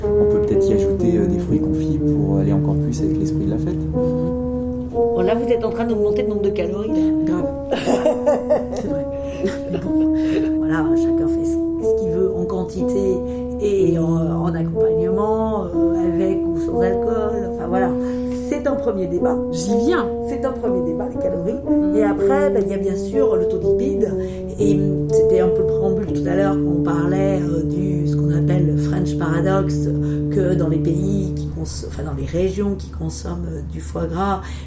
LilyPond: \new Staff \with { instrumentName = "tuba" } { \time 4/4 \tempo 4 = 61 gis8 g8 f8 dis8 d4 dis4 | b4 ais4 gis4 dis'8 cis'8 | b4 cis'4 dis'4 e'4 | a4 b4 e4 a4 |
e'4 ais4 b4 cis'8 b8 | ais4 b8 cis'8 d'8 g4 a8 | g8 fis8 d8 a4 d4.~ | d1 | }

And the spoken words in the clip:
on peut peut-être y ajouter euh, des fruits confits pour aller encore plus avec l'esprit de la fête. Mhm. Bon, là, vous êtes en train d'augmenter le nombre de calories, là. Grave. C'est vrai. Mais bon. Voilà, chacun fait ce qu'il veut en quantité et en, en accompagnement, euh, avec ou sans alcool. Enfin, voilà. C'est un premier débat. J'y viens. C'est un premier débat, les calories. Mhm. Et après, ben, il y a bien sûr le taux de lipides. Et hum, c'était un peu le préambule tout à l'heure quand on parlait euh, du ce qu'on appelle le French paradox, que dans les pays qui enfin dans les régions qui consomment euh, du foie gras,